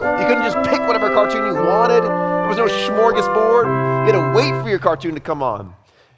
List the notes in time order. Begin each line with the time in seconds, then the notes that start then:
0.00 B3 D4 D5 F5
0.50 C4 E4 E5
1.04 G4 C5
1.54 F3 A4 D5
2.06 D4
2.59 G3 G4 B4
3.13 F4
3.61 C3 E4 G4 C5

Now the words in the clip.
You couldn't just pick whatever cartoon you wanted. There was no smorgasbord. You had to wait for your cartoon to come on.